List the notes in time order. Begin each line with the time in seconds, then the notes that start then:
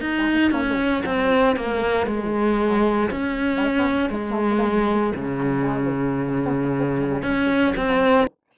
0.00 D#4
0.51 C#4
1.05 C4
1.56 A#3
2.06 G#3
3.10 C#4
4.10 G#3
5.15 C#3
7.22 C#4
7.76 C4